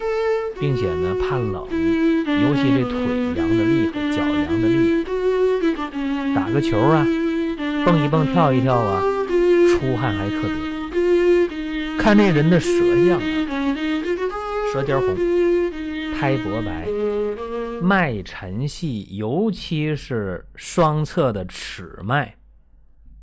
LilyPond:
\new Staff \with { instrumentName = "viola" } { \time 4/4 \tempo 4 = 107 a'4 fis'2 e'4 | d'8 cis'8 b4 e'4 d'4 | e'4 fis'4 e'16 d'16 cis'4 e'8~ | e'4. d'4 c'4 g'8~ |
g'8 f'4 dis'2 f'8~ | f'8 dis'2 f'4 dis'8 | cis'8 dis'8 f'16 fis'16 gis'4 fis'8 f'4 | dis'2 gis4 ais4 | }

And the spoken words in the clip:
并且呢，怕冷。尤其这腿凉的厉害，脚凉的厉害。打个球啊，蹦一蹦，跳一跳啊，出汗还特别多。看那人的舌象啊，舌尖红，苔薄白，脉沉细，尤其是双侧的尺脉，